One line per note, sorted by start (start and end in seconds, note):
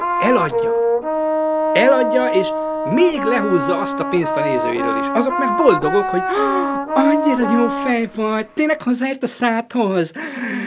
0.00 0.50 F4
0.50 1.02 A#3
1.02 3.14 D#4
3.14 4.20 C#4
4.21 4.74 D#4
4.75 5.28 C#4
5.28 5.81 F4
5.83 6.36 F#4
6.36 6.87 C#4
6.87 7.40 D#4
7.41 7.94 C#4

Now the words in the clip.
eladja. Eladja, és még lehúzza azt a pénzt a nézőiről is. Azok meg boldogok, hogy "Ah, annyira jó fej vagy, tényleg hozzáért a szádhoz.